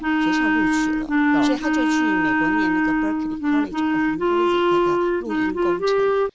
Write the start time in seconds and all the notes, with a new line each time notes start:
0.00 D#4
1.06 D4
1.58 D#4
3.39 D4
3.71 D#4
4.17 F4
5.25 D#4
5.53 F4
5.79 G4